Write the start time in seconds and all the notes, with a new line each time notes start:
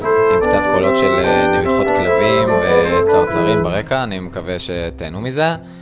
0.00 A3 E4 A4 C5
0.40 B3 D4 D5
0.63 G4
0.81 C4 E5
1.23 B3 D4 G5
1.64 C4 E5
1.85 B3 D4
2.05 A3 E4 C5
2.26 G3
2.45 F#3 A3 D5
2.65 G#3 B3 B4
2.84 A3 C4 A4 C5
3.07 D4 B4
3.26 E3 E4 G#4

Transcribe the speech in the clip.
עם קצת קולות של אה, נביחות כלבים וצרצרים ברקע, אני מקווה שתהנו מזה.